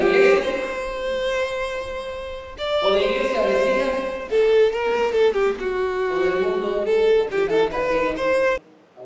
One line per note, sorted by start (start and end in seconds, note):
0.00 0.41 G4
0.41 2.56 C5
2.57 3.00 D5
3.00 4.28 C5
4.30 4.72 A4
4.72 5.12 A#4
5.12 5.33 A4
5.33 5.55 G4
5.59 6.85 F#4
6.85 7.28 A4
7.31 7.49 G4
7.49 7.70 A4
7.71 8.14 B4
8.16 8.58 C5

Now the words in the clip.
iglesia o de iglesias vecinas del mundo completamente ajeno a